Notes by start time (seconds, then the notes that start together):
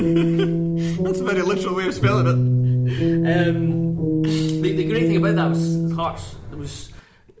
0.00 E3
0.96 F#3
2.01 B2
2.97 E3
3.98 D#3
4.95 E3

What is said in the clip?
That's a very literal way of spelling it. Um, the, the great thing about that was Hearts was